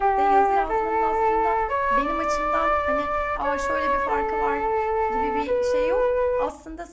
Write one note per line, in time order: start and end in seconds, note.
0.00 0.65 G4
0.68 1.69 A4
1.69 2.02 C#5
2.02 3.39 D5
3.42 4.08 C#5
4.08 5.45 A4
5.46 6.48 B4